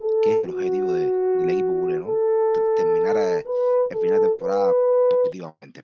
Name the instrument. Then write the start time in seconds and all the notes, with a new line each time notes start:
horn
0.00 A4
0.45 F#4
2.05 A4
3.45 B4
3.92 A4
4.40 B4